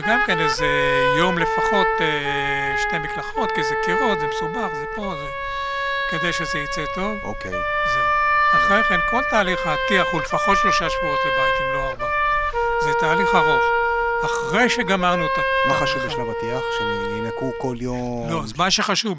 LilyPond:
\new Staff \with { instrumentName = "oboe" } { \time 4/4 \tempo 4 = 108 gis'8 a'8 b'4. a'4. | gis'2 a'2~ | a'4 cis''2.~ | cis''4. d''2~ d''8~ |
d''4 c''4. d''4 c''8~ | c''4. d''4 ais'4.~ | ais'2. c''4~ | c''4 ais'2. | }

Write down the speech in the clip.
גם כן איזה יום לפחות, אה, שתי מקלחות, כי זה קירות, זה מסובך, זה פה, זה... כדי שזה יצא טוב, אוקיי. זהו. אחרי כן, כל תהליך הטיח הוא לפחות שלושה שבועות לבית, אם לא ארבעה. זה תהליך ארוך. אחרי שגמרנו את ה... מה חשוב הבריכה- בשלב הטיח? שינקו כל יום? לא, אז מה שחשוב